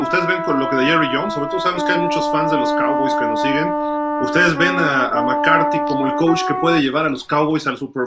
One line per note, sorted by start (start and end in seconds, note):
0.00 1.71 E4
1.72 4.53 D4
4.53 5.10 C#4
5.13 6.25 D4
6.25 6.83 F#4